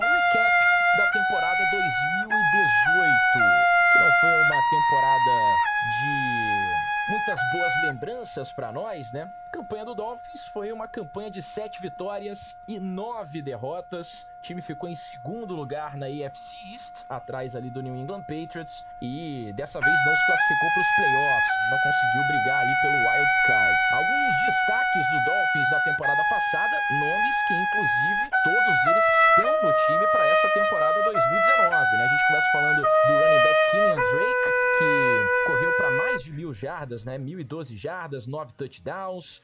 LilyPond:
\new Staff \with { instrumentName = "trumpet" } { \time 4/4 \tempo 4 = 53 f''4 fis''4 gis''8 fis''8 f''4 | ais''4 gis''4. fis''8 f''4~ | f''1~ | f''1~ |
f''4. fis''8 gis''4 fis''4~ | fis''2. gis''4~ | gis''4 fis''8 e''8 dis''4. e''8 | fis''4 dis''4 b'2 | }